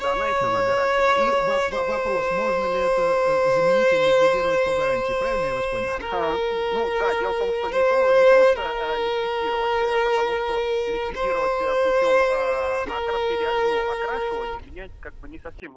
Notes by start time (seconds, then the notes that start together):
0.00 C#5
1.71 C5
6.00 A#4
7.72 C5
8.55 A#4
11.15 C5
12.88 A#4